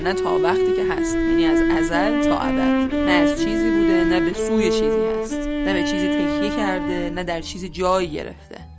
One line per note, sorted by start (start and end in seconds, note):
0.00 0.95 F#4
0.95 1.91 E4
1.91 2.40 D4
2.40 2.89 C4
2.90 3.36 D4
3.36 4.32 E4
4.34 5.29 A3
5.29 7.23 D4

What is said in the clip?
نه تا وقتی که هست. یعنی از ازل تا ابد. نه از چیزی بوده نه به سوی چیزی هست. نه به چیزی تکیه کرده نه در چیزی جایی گرفته.